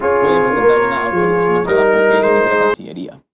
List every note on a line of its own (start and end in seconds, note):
0.00 0.26 C#4
0.00 1.65 F4
0.00 0.53 G#4
0.00 1.67 C#5
0.26 0.54 C4
0.53 1.09 A#4
0.59 1.11 A#3
1.11 1.67 F3
1.11 1.66 G#4
1.65 2.22 G3
1.65 2.74 D#4
1.65 2.50 A#4
1.65 2.22 A#4
2.22 2.74 G#3
2.22 2.74 C5
2.50 2.74 G#4